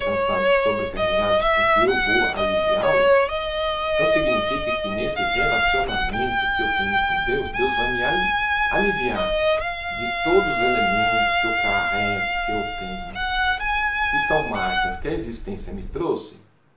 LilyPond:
\new Staff \with { instrumentName = "violin" } { \time 4/4 \tempo 4 = 128 cis''2 dis''4 e''4 | fis''4 dis''4 cis''4 dis''4~ | dis''2. f''4~ | f''8 fis''8 g''2. |
gis''2.~ gis''8 dis''8~ | dis''8 f''2.~ f''8~ | f''1 | fis''4 gis''2 fis''4 | }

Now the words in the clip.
cansados e sobrecarregados, porque eu vou aliviá-los. Então significa que nesse relacionamento que eu tenho com Deus, Deus vai me aliviar de todos os elementos que eu carrego, que eu tenho, que são marcas que a existência me trouxe,